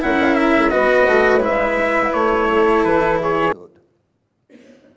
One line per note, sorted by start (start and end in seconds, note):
0.00 0.72 C#4
0.00 0.70 E4
0.00 0.71 A#4
0.00 0.35 F#5
0.35 0.69 E5
0.69 1.06 B3
0.69 1.40 F#4
0.69 2.48 B4
0.69 1.40 D#5
1.06 1.39 A3
1.39 2.09 G#3
1.39 3.51 E4
1.39 2.12 E5
2.12 2.84 A3
2.12 2.83 C#5
2.49 3.20 A4
2.83 3.52 E3
2.83 3.19 B4
3.20 3.52 G#4
3.20 3.52 C#5